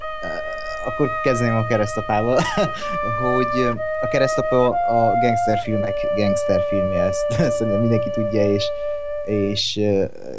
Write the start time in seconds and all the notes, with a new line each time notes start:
0.00 D#5
2.80 D5
3.75 D#5
4.70 F5
5.62 D5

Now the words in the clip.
akkor kezdeném a keresztapával, hogy a keresztapa a gangsterfilmek gangsterfilmje, ezt szerintem mindenki tudja, és, és